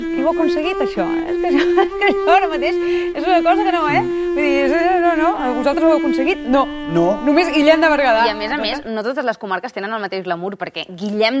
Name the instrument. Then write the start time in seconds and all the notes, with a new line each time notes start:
viola
0.00 E4
0.30 F4
0.63 G4
0.95 E4
1.26 F4
1.89 G4
2.51 F4
3.16 E4
3.79 F4
5.04 E4
5.36 D4
5.71 E4
6.30 D4